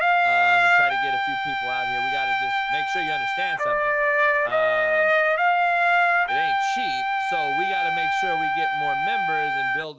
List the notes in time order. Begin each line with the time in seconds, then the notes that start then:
0.00 F5
0.89 G5
3.59 D5
4.51 D#5
5.37 F5
6.27 G5